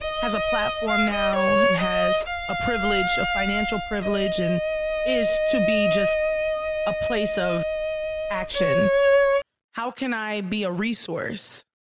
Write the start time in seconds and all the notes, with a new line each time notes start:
0.00 D#5
0.87 F5
1.11 D#5
1.33 C#5
1.78 D#5
2.26 F5
4.01 D#5
8.54 C#5